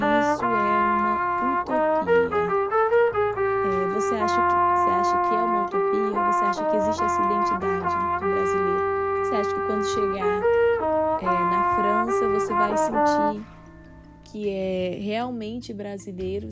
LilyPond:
\new Staff \with { instrumentName = "trombone" } { \time 4/4 \tempo 4 = 144 d'4 f'2. | dis'4 ais'8 gis'8 g'8 a'8 ais'8 gis'8 | g'2 f'2~ | f'4.~ f'16 g'4 f'4 dis'16~ |
dis'8. f'4. g'8 f'4 g'16~ | g'1~ | g'8 gis'8 ais'4 dis'4 f'4~ | f'4 g'4 f'8 dis'8 d'4 | }